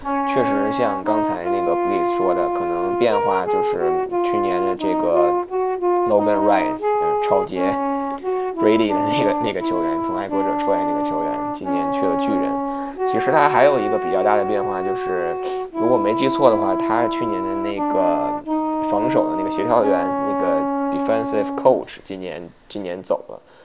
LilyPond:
\new Staff \with { instrumentName = "saxophone" } { \time 4/4 \tempo 4 = 88 cis'4. dis'8 f'2~ | f'8 ais'8 gis'8 fis'8 f'4 dis'8 f'8 | fis'8 f'8 dis'4 gis'4 cis'4 | fis'8 e'8 d'4 e'4 d'4~ |
d'4 cis'2 fis'4~ | fis'2. e'4~ | e'2 d'4 dis'4~ | dis'4 cis'2. | }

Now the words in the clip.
确实像刚才那个 Bliss 说的，可能变化就是 去年的这个。Logan Ryan，呃，超杰 Brady 的那个那个球员，从爱国者出来那个球员，今年去了巨人。其实他还有一个比较大的变化，就是如果没记错的话，他去年的那个 防守的那个协调员，那个 defensive coach，今年今年走了。